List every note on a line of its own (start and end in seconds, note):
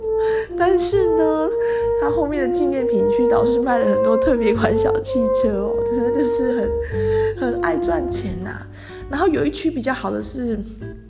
0.00 0.46 A4
0.49 0.93 F4
0.93 1.36 A4
1.36 2.28 A#4
2.31 2.76 F4
2.76 3.66 A#4
3.66 4.34 C5
4.34 4.57 A#4
4.58 5.04 A4
5.06 5.51 C5
5.51 6.88 A#4
6.90 7.35 A4
7.35 8.27 F4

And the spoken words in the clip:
但是呢，它后面的纪念品区倒是卖了很多特别款小汽车哦， 就是就是很很爱赚钱呐、然后有一区比较好的是，